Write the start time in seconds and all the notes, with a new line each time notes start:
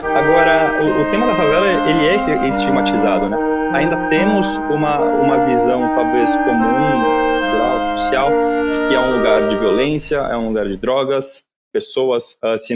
0.00 D#3 D#4 G4 G5
0.83 G#3 C5 D#5
1.64 D4 F5
2.08 C4
2.46 G3 D4 A#4
3.29 D#3 D#4 G5
3.68 F3
4.14 G3
4.52 G#3
4.95 A#3 D4 F5
5.76 D#4 G5
6.16 D4
6.57 C4 C5
7.00 A#3
7.40 G#3 F5
8.23 A#3 D4 A#4
8.66 D#5
9.06 D#3 G4